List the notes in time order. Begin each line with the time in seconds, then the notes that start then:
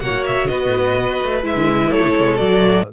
0.00 A#3 F#4 C#5 F#5
0.25 E5
0.47 B3 B4 D#5
1.22 A3
1.42 G#3 E4 E5
1.90 A3 A4 C#5
2.15 G#3
2.36 F#3 F#4 D5